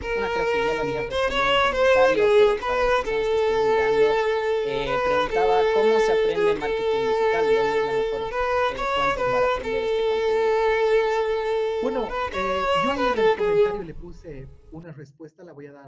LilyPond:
\new Staff \with { instrumentName = "violin" } { \time 4/4 \tempo 4 = 139 ais'2~ ais'8 c''8 cis''4 | c''4 gis'4 b'4 a'4~ | a'2.~ a'16 b'8.~ | b'16 a'2~ a'8 gis'8 a'8.~ |
a'2.~ a'16 b'8.~ | b'16 cis''4 b'4 a'4.~ a'16~ | a'1 | b'8 cis''4. b'8 a'8 gis'4 | }